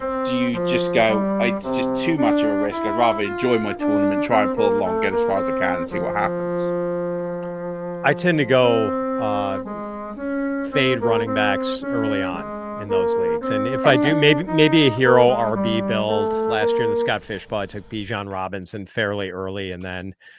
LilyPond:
\new Staff \with { instrumentName = "bassoon" } { \time 4/4 \tempo 4 = 112 c'4 f4 g4 c4 | d'4 e'4 f'4 d'4 | c'8 ais8 a8 ais8 c'4 f4~ | f1 |
c'2 gis4 cis'4 | c'8 ais8 c'4 cis'4 gis4 | ais4 c'4 d'4 dis'4 | ais8 gis8 g4 a4 ais4 | }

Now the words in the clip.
do you just go? It's just too much of a risk. I'd rather enjoy my tournament, try and pull along, get as far as I can, and see what happens. I tend to go uh, fade running backs early on in those leagues. And if okay. I do, maybe maybe a hero RB build last year in the Scott Fish Bowl, I took Bijan Robinson fairly early, and then